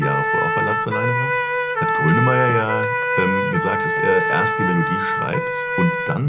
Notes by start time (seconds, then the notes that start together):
0.00 A4
0.90 B4
1.75 A4
2.67 B4
3.53 A4
5.31 B4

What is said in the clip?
Jahre vorher auch bei Lanz alleine war, hat Grönemeyer ja ähm, gesagt, dass er erst die Melodie schreibt und dann